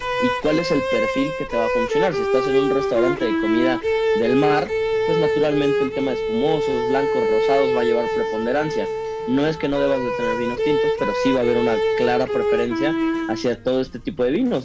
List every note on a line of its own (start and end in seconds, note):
0.00 0.41 B4
0.43 1.48 C5
1.50 1.89 B4
1.89 2.10 A4
2.10 2.95 G4
2.95 3.16 F4
3.19 3.82 E4
3.82 4.23 A4
4.23 4.65 G#4
4.67 5.49 A4
5.49 5.91 G#4
5.91 9.71 A4
9.73 10.57 B4
10.57 10.97 A4
10.97 11.40 B4
11.41 12.26 A4
12.27 12.69 G#4
12.69 13.54 E4